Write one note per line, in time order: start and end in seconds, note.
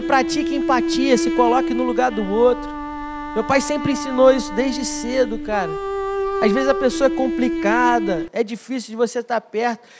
0.00 2.07 E4
2.08 5.51 D4
5.51 6.89 G4
6.89 8.27 E4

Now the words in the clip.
Pratique empatia, se coloque no lugar do outro. Meu pai sempre ensinou isso desde cedo, cara. Às vezes a pessoa é complicada, é difícil de você estar perto.